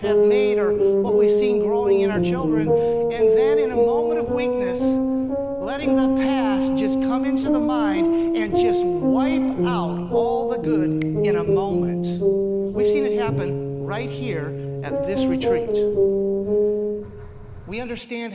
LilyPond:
\new Staff \with { instrumentName = "tuba" } { \time 4/4 \tempo 4 = 113 gis4. g8 gis4. g8 | f8 dis8 ais4 a4 ais4 | b4 c'4 cis'4 c'4~ | c'2 d'4 e'4 |
f'4 c'4 f4 ais4 | dis4 gis8 g8 f4 g4 | gis4 cis2. | cis'8 c'8 ais8 gis8 g4 gis4 | }